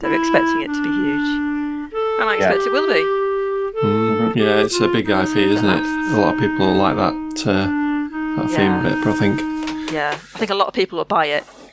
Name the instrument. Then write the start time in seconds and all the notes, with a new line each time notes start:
clarinet
0.02 E4
0.64 D4
1.91 A4
2.48 G4
3.73 A4
4.38 G4
4.70 F4
5.02 D#4
7.48 D4
8.09 D#4